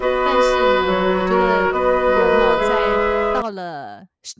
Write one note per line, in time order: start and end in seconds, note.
0.00 0.84 B3
0.00 2.56 F#4
0.00 1.30 B4
0.00 0.84 D#5
0.86 1.72 F#3
0.86 1.71 C#5
1.31 1.74 A#4
1.71 2.14 B3
1.71 3.42 B4
1.71 2.56 D#5
2.14 2.57 A#3
2.56 3.42 G#3
2.56 3.42 G#4
2.56 3.42 E5